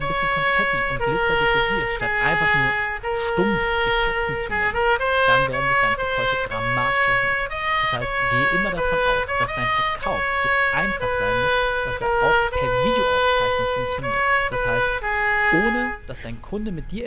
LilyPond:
\new Staff \with { instrumentName = "oboe" } { \time 4/4 \tempo 4 = 120 cis''2 ais'2 | gis'2 ais'2~ | ais'4 gis'8 ais'8 c''4 cis''4 | c''4 cis''2 dis''4 |
cis''4. b'4 cis''8 dis''4 | cis''2 b'2 | ais'4 b'2. | cis''4 b'4 gis'2 | }